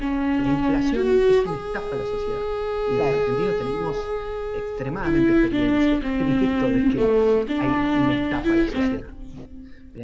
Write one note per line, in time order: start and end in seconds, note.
0.00 0.95 C#4
0.95 1.45 F#4
1.45 5.02 G#4
5.04 5.51 E4
5.51 6.01 D4
6.02 6.97 C4
6.97 7.46 A3
7.48 8.44 D4
8.44 8.68 E4
8.73 8.98 C4